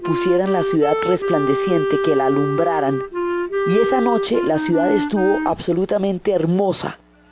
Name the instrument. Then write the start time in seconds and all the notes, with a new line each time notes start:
clarinet
0.00 F4
0.43 G4
0.78 A4
1.19 G4
3.11 F4
3.49 G4
4.31 F4
4.51 D#4
4.70 D4
5.11 D#4